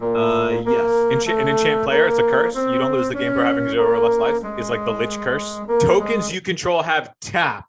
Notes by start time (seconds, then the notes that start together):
0.00 A#2
0.65 A#3
1.25 A3
1.89 A#3
2.53 C4
3.13 C#4
3.77 A#3
4.42 G#3
5.67 A#3
5.98 G#3